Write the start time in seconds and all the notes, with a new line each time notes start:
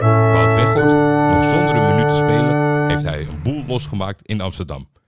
0.00 A2 C#4 A4 E5
0.76 D3 D4 F#5